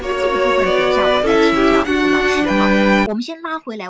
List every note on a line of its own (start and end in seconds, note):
0.00 0.61 A#3
0.00 1.23 F#4
0.00 0.93 C#5
0.00 0.66 C#5
0.64 1.22 B3
0.64 1.26 D5
0.93 1.22 B4
1.22 1.83 C#4
1.22 1.85 E4
1.22 1.53 A4
1.22 1.85 E5
1.55 1.86 G4
1.85 3.06 D4
1.85 2.48 D4
1.85 2.44 F#4
1.85 2.46 F#5
2.44 3.06 G3
2.44 3.05 B4
2.44 3.06 G5